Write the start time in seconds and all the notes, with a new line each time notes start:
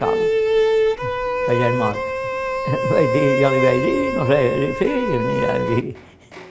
0.00 A4
0.97 B4
1.93 C5
4.85 B4